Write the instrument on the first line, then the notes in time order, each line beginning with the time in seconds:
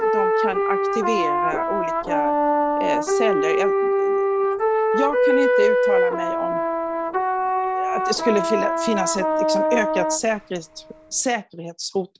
trombone
0.00 A4
0.52 G4
1.02 F4
1.55 E4
2.06 D4
3.06 G4
4.59 A4
5.12 B4
6.12 E4
7.13 F#4
8.18 E4
9.18 D#4